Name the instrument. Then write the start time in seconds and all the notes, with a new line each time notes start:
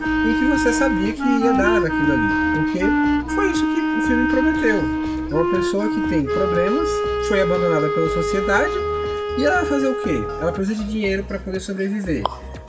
clarinet
0.00 D#4
1.16 C#4
1.39 C4
1.62 F4
1.86 D#4
2.77 D4
3.24 D#4
5.31 F4
5.75 D#4
6.23 G#4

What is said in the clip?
em que você sabia que ia dar aquilo ali. Porque foi isso que o filme prometeu. É uma pessoa que tem problemas, foi abandonada pela sociedade e ela vai fazer o quê? Ela precisa de dinheiro para poder sobreviver.